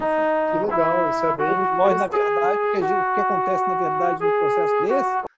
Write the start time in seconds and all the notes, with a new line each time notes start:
0.00 D#4
0.70 E4
1.38 F#4
2.12 G#4
2.81 F#4
4.20 G#4
4.89 F#4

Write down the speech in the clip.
o fundo. Né? Que legal, isso é bem. Todos nós, na verdade, o que, o que acontece, na verdade, num processo desse